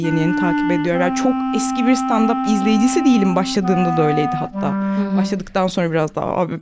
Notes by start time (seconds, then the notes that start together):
0.00 D4
0.90 C4
3.59 B3
4.50 G3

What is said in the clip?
yeni yeni takip ediyorum. Yani çok eski bir stand-up izleyicisi değilim. Başladığımda da öyleydi hatta. Başladıktan sonra biraz daha abi